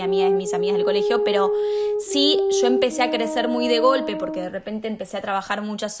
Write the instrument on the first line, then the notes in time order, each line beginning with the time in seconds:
horn
0.00 G4
0.41 G#4
2.06 G4
2.87 D#4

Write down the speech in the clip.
amiga de mis amigas del colegio, pero sí yo empecé a crecer muy de golpe porque de repente empecé a trabajar muchas